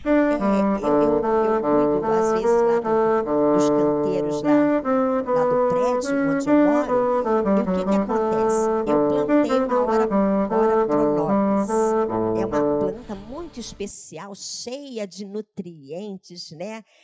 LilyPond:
\new Staff \with { instrumentName = "bassoon" } { \time 4/4 \tempo 4 = 149 d'4 g4 d4 a4 | d4 a4 ais4 a4 | d2. d'4 | c'4 b2 cis'4 |
d'4 b4 a8 g8 fis8 g8 | a2 d4 d'8 c'8 | b8 a8 g4 a4 d4 | g4 a4 a,4 d4 | }